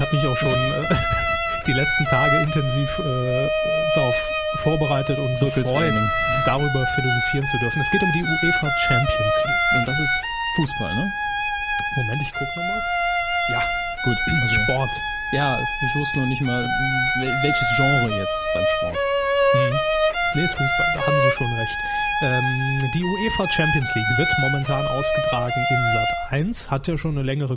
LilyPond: \new Staff \with { instrumentName = "violin" } { \time 4/4 \tempo 4 = 73 dis''4 e''4 fis''8 e''8 dis''4~ | dis''2. e''4 | fis''4 gis''4 fis''8 f''8 dis''8 f''8 | fis''8 ais''8 gis''2 f''4~ |
f''4 fis''4 gis''2 | fis''4 f''4 dis''4 cis''4 | dis''8 f''16 fis''16 f''8 cis''8 gis''2 | ais''8 gis''8 fis''4 dis''4 f''4 | }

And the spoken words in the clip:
habe mich auch schon äh, die letzten Tage intensiv äh, darauf vorbereitet und gefreut, darüber philosophieren zu dürfen. Es geht um die UEFA Champions League. und das ist Fußball, ne? Moment, ich guck noch mal. Ja, Gut. Okay. Sport. Ja, ich wusste noch nicht mal, wel welches Genre jetzt beim Sport. Nee, ist Fußball, da haben Sie schon recht. Ähm, die UEFA Champions League wird momentan ausgetragen in Sat 1, hat ja schon eine längere